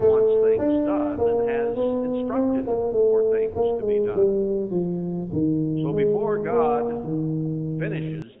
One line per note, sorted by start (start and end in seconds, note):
0.00 0.58 A3
0.58 1.17 D4
1.18 1.75 A#3
1.75 2.32 B3
2.32 2.62 C4
2.66 2.92 A#3
2.92 3.51 A3
3.55 3.80 A#3
3.80 4.10 G#3
4.14 4.70 G3
4.70 5.29 F3
5.32 5.91 D#3
5.91 6.49 G#3
6.49 7.03 A#3
7.03 8.21 D#3